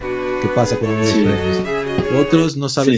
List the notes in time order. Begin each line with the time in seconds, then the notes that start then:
0.00 B2 D4 F#4 B4
0.42 B3
0.65 G#4
0.81 A3 E4 A4 C#5
1.22 F#3 F#4 D#5
1.63 C#3 G#4 E5
1.85 F#4 D#5
2.02 C#4 C#5
2.10 E4
2.27 B3 D#4